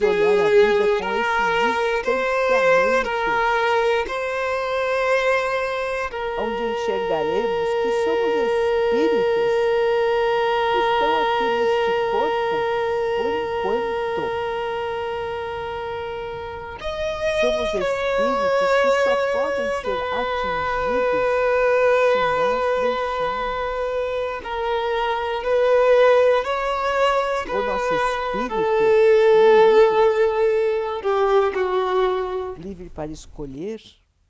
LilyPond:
\new Staff \with { instrumentName = "violin" } { \time 4/4 \tempo 4 = 59 gis'4 ais'4 c''4 ais'4 | c''2 ais'2~ | ais'1~ | ais'1~ |
ais'8 dis''4 cis''2 b'8~ | b'1 | ais'4 b'4 cis''4 b'4 | a'2~ a'8 g'8 fis'4 | }